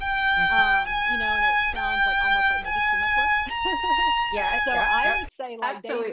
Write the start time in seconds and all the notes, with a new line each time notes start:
0.00 G5
0.85 G#5
1.74 G5
2.64 G#5
3.49 A#5
4.36 G#5